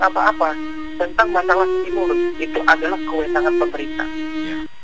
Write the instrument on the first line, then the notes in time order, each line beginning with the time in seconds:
viola
0.00 D#4
1.19 F4
1.40 F#4
1.88 F4
2.33 D#4
3.24 F4
3.74 D#4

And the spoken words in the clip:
apa-apa tentang masalah stimulus. Itu adalah kewenangan pemerintah. Yeah.